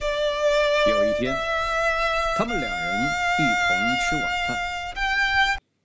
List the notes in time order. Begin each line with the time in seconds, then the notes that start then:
0.00 D5
1.24 E5
2.47 F5
4.95 G5